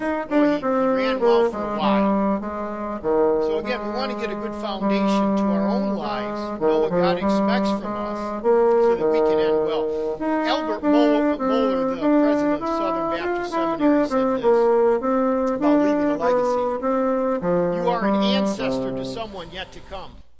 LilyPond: \new Staff \with { instrumentName = "bassoon" } { \time 4/4 \tempo 4 = 100 dis'8 d'8 c'4 ais8 gis8 g4 | gis4 dis4 gis2 | g2 gis4 dis8 f8 | g4 gis4 ais4 dis4~ |
dis4 dis'4 d'4 c'4 | d'4 e'4 f'8 e'8 d'8 c'8 | ais4 c'4 d'4 b4 | c'4 f4 g4 c4 | }